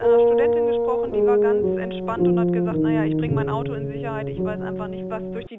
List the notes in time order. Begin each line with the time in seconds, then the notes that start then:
0.01 A#3
1.11 G#3
1.61 F#3
2.18 F3
2.70 D#3
3.29 C#3
4.36 F#3